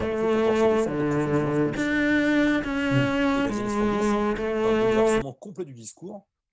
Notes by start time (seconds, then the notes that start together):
0.00 A3
0.86 D3
1.76 D4
2.64 C#4
3.49 G#3
4.37 A3